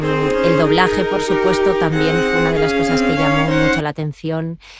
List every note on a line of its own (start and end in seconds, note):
0.00 0.33 C4
0.00 2.54 D#4
0.00 1.26 G#4
0.00 0.65 C5
0.33 0.65 C#4
0.65 1.91 D#4
0.65 1.91 A#4
1.26 1.89 G4
1.91 2.55 C4
1.91 3.17 G#4
1.91 2.54 F#5
2.55 3.80 C#4
2.55 2.87 C#4
2.55 3.50 F5
2.87 3.15 C4
3.15 3.47 C#4
3.15 3.46 C#5
3.46 3.78 D#4
3.46 3.77 C5
3.46 3.80 F#5